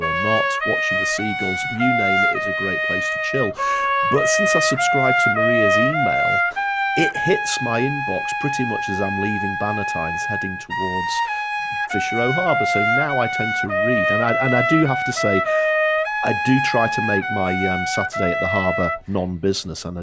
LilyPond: \new Staff \with { instrumentName = "trumpet" } { \time 4/4 \tempo 4 = 101 cis''4 dis''4 fis''4 f''4 | dis''2 cis''4 dis''4 | f''4 dis''4 f''4 g''4 | gis''1~ |
gis''2 ais''4 gis''4 | fis''4 f''4 fis''4 dis''4 | e''4 fis''8 e''8 dis''4 gis''4~ | gis''4 fis''4. e''4. | }